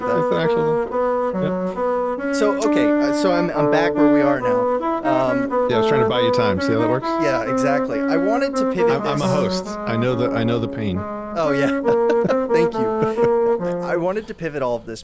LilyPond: \new Staff \with { instrumentName = "bassoon" } { \time 4/4 \tempo 4 = 137 b4 ais4 b4 fis4 | b4 cis'4 d'2 | d4 d'4 b4 e'8 dis'8 | cis'8 b8 a4 b4 cis'8 dis'8 |
e'4 c'4 cis'4. c'8 | ais8 gis8 fis4 gis4 cis4~ | cis4 gis4 cis'4 ais4 | c'8 ais8 a4 ais4 f4 | }